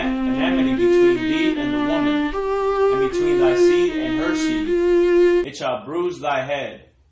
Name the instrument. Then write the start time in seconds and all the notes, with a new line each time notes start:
viola
0.00 C4
0.78 F4
1.15 D#4
1.55 D4
2.32 G4
3.12 F4
3.87 D#4
4.66 F4